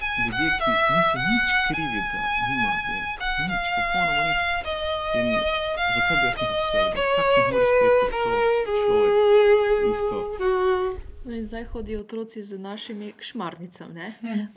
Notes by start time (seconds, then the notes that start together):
0.00 G#5
0.31 F#5
0.60 E5
1.16 F#5
1.73 G#5
3.20 F#5
3.48 F5
4.64 D#5
5.76 F5
6.36 D#5
6.95 C#5
7.51 B4
8.11 A#4
8.65 G#4
10.38 F#4